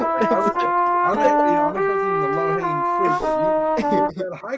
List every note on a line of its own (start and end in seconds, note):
0.00 0.55 E4
0.55 1.13 F4
1.15 1.74 D4
1.75 2.61 G4
2.61 3.20 F4
3.22 3.81 D#4
3.81 4.10 D4